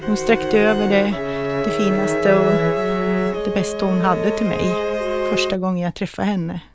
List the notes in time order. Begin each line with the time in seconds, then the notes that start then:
0.00 D#3 F#4 C5 F#5
1.10 C#3 G#4 C#5 E5
1.67 D#3
2.22 E3
2.76 F#3
3.32 G#3 D#5
3.85 A4
4.42 G#4 C5
4.99 F#4